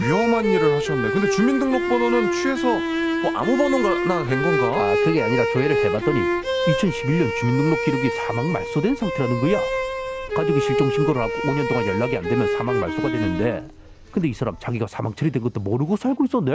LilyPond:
\new Staff \with { instrumentName = "violin" } { \time 4/4 \tempo 4 = 140 ais'4 a'4 g'2 | f'2 e'2 | f'2 g'4 gis'4 | ais'4 gis'4 f'4 c''4 |
ais'1~ | ais'4 c''2. | gis'2 ais'2~ | ais'8 gis'4 g'8 dis'2 | }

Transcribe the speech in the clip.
위험한 일을 하셨네 근데 주민등록번호는 취해서 뭐 아무 번호나 된 건가? 아 그게 아니라 조회를 해봤더니 2011년 주민등록 기록이 사망 말소된 상태라는 거야. 가족이 실종 신고를 하고 5년 동안 연락이 안 되면 사망 말소가 되는데 근데 이 사람 자기가 사망 처리된 것도 모르고 살고 있었네.